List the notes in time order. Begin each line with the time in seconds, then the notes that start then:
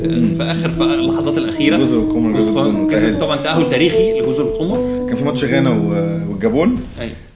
0.00 E3
0.75 E4
1.53 D#4
2.32 E4
2.73 D#4
3.13 C#4
3.53 B3
3.89 A3
4.69 B3
5.48 E3